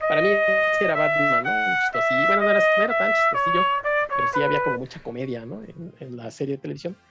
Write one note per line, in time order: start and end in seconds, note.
0.00 0.94 D#5
0.94 1.42 E5
1.44 1.92 F#5
1.93 2.40 E5
2.40 2.88 D#5
2.89 3.33 E5
3.33 3.82 C#5
3.84 4.08 D5
4.09 4.33 C#5
4.33 4.81 B4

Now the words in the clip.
Para mí ese era Batman, ¿no? Chistosillo. Bueno, no era, no era tan chistosillo, pero sí había como mucha comedia, ¿no? En, la serie de televisión.